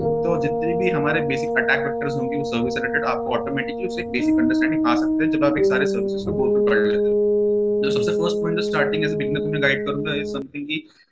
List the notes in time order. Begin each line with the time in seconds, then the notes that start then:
0.00 A#3
4.18 D#4
5.56 G3
6.27 G#3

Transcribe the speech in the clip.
तो जितनी भी हमारे बेसिक अटैक वेक्टर्स होंगे वो सर्विस रिलेटेड आपको ऑटोमेटिकली उससे एक बेसिक अंडरस्टैंडिंग आ सकता है जब आप एक सारे सर्विसेज़ को गो थ्रू कर लेते हो। जो सबसे first point starting as a beginner को मैं गाइड करूँगा इज़ समथिंग की